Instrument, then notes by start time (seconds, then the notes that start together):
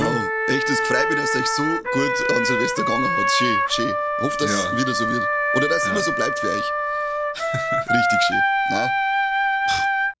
trumpet
0.00 A4
1.84 B4
2.75 C#5
3.69 D5
7.38 E5
7.87 F5
8.31 G5